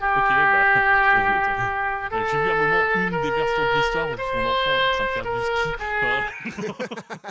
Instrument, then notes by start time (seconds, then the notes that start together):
oboe
0.00 G4
2.10 A4
3.11 A#4
4.17 C5
5.24 A#4
5.78 G#4